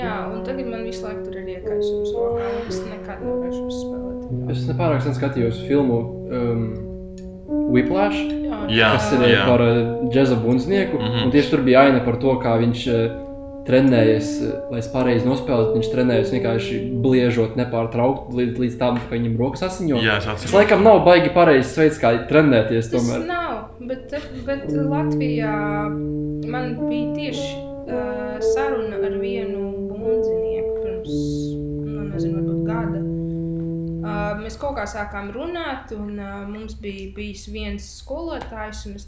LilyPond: \new Staff \with { instrumentName = "tuba" } { \time 4/4 \tempo 4 = 56 fis4. gis8 ais8 fis8 b4 | b,4 fis2 d'4 | cis'8 b8 ais4 b2 | cis'4 d'8 cis'8 b8 a8 g4 |
a1~ | a2. d4~ | d4 d'8 cis'8 b8 a8 g4 | a4 d4 e2 | }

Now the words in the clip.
jā, un tagad man visu laiku tur ir iekaisums rokā, un es nekad nevarēšu spēlēt. daudz. Es nepārāk sen skatījos filmu um, Whiplash, Jā, Jā, kas ir jā. jā. par uh, džēza bundznieku. Mm. -hmm. Tieši tur bija aina par to, kā viņš uh, trenējies, uh, lai es pareizi nospēlētu. Viņš trenējas vienkārši bliežot nepārtraukti līdz, līdz tam, ka viņam rokas asiņo. Jā, es Tas atceros. laikam nav baigi pareizs veids, kā trenēties. Tas Tomēr. nav, bet, bet Latvijā man bija tieši uh, saruna ar vienu bundzinieku pirms, nu, nezinu, varbūt gada. Uh, mēs kaut kā sākām runāt, un uh, mums bija bijis viens skolotājs, un es